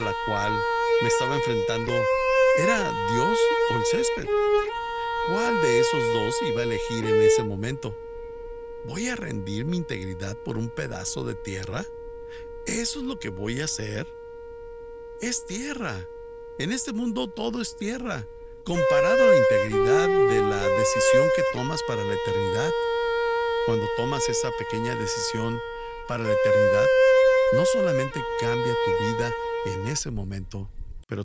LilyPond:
\new Staff \with { instrumentName = "violin" } { \time 4/4 \tempo 4 = 64 ais'2 c''4 ais'4~ | ais'8 gis'8 ais'2~ ais'8 a'8 | ais'1~ | ais'1~ |
ais'1 | c''4 g'4 c''4 ais'4~ | ais'1 | c''2 ais'2 | }